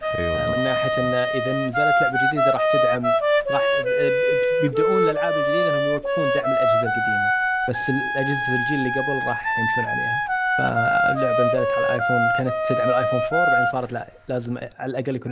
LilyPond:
\new Staff \with { instrumentName = "clarinet" } { \time 4/4 \tempo 4 = 140 dis''1 | f''4 fis''8 e''8 dis''4 e''8 d''8 | cis''4 b'2 a'4 | d''2 cis''4 e''4 |
fis''2 gis''2~ | gis''2 a''4 gis''4 | fis''4 f''4 dis''4 cis''4 | f''4 dis''2 f''4 | }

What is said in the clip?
أي آه، من ناحية انه إذا نزلت لعبة جديدة راح تدعم راح بيبدأون الألعاب الجديدة إنهم يوقفون دعم الأجهزة القديمة. بس اجهزه الجيل اللي قبل راح يمشون عليها. فاللعبة نزلت على الايفون كانت تدعم الايفون 4 بعدين صارت لا لازم على الأقل يكون